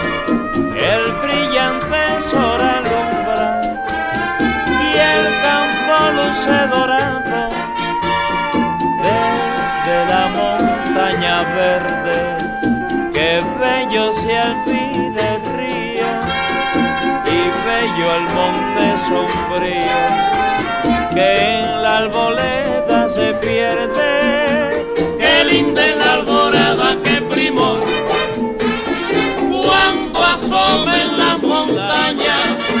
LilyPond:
\new Staff \with { instrumentName = "flute" } { \time 4/4 \tempo 4 = 64 dis''4 d''4 dis''4 f''4 | g''1 | ais''4 a''4 g''4 f''8 g''8~ | g''2 a''2~ |
a''4 g''2 a''4~ | a''4 g''4 f''4. dis''8 | d''4 c''4 ais'4 a'4 | g'4 a'2 g'4 | }